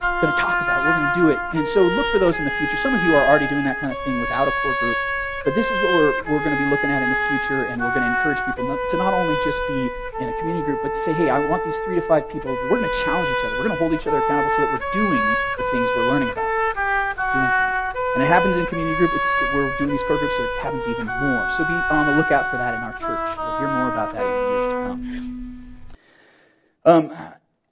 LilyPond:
\new Staff \with { instrumentName = "oboe" } { \time 4/4 \tempo 4 = 77 f'2 ais'4 gis'4~ | gis'4 cis''2 c''4 | gis'2 fis'4 b'4~ | b'4 a'2. |
b'2 a'4 cis''4 | b'4 a'8 g'8 fis'4 b'4 | cis''4. b'4 ais'8 fis'4~ | fis'4. e'8 dis'4 b4 | }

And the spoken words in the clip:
going to talk about it. We're going to do it. And so look for those in the future. Some of you are already doing that kind of thing without a core group. But this is what we're, we're going to be looking at in the future, and we're going to encourage people not, to not only just be in a community group, but to say, hey, I want these three to five people. We're going to challenge each other. We're going to hold each other accountable so that we're doing the things we're learning about doing things. And it happens in community group. It's, we're doing these core groups, so it happens even more. So be on the lookout for that in our church. You'll hear more about that in the years to come. Um,